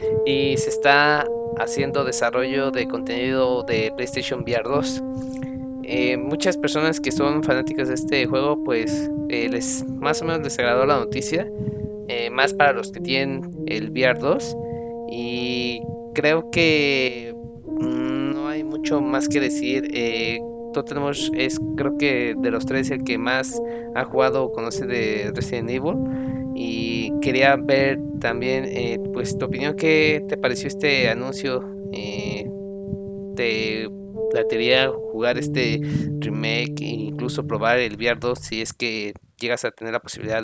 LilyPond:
\new Staff \with { instrumentName = "tuba" } { \time 4/4 \tempo 4 = 51 a4 ais4 c'4 cis'4 | c'4 d'4 dis'4. d'8 | c'8 ais8 gis4. g8 f8 dis8 | ais2. dis'4 |
d'4 ais4 dis'8 d'8 c'4 | ais8 a8 g4 c'4 d'4 | g1~ | g4 a4 d2 | }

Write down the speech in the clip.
y se está haciendo desarrollo de contenido de PlayStation VR 2. Eh, muchas personas que son fanáticas de este juego, pues eh, les más o menos les agradó la noticia, eh, más para los que tienen el VR 2 y creo que mm, no hay mucho más que decir. Tottenham es creo que de los tres el que más ha jugado o conoce de Resident Evil y quería ver también eh, pues tu opinión qué te pareció este anuncio eh, te platearía jugar este remake e incluso probar el VR 2 si es que llegas a tener la posibilidad